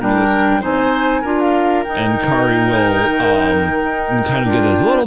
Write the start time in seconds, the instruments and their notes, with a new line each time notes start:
0.00 bassoon G3, clarinet D4, oboe A#4, flute G5
0.60 bassoon C4, clarinet D#4, oboe C5, flute G#5
1.21 bassoon D4, clarinet F4, oboe A#4
1.40 flute F5
1.83 clarinet D#4, bassoon D#4, flute G5
3.09 bassoon D#3
3.83 bassoon D#4
4.43 bassoon D4, clarinet F4